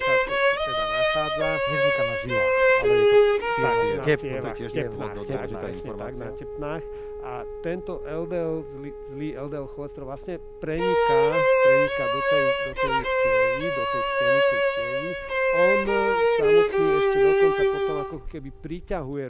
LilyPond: \new Staff \with { instrumentName = "violin" } { \time 4/4 \tempo 4 = 106 c''8 cis''8 dis''4. cis''4. | c''4 gis'4 ais'4 gis'4~ | gis'1~ | gis'1~ |
gis'2. ais'4 | c''4 cis''4. c''16 ais'16 c''4 | cis''2. c''4 | ais'4 gis'8 g'2~ g'8 | }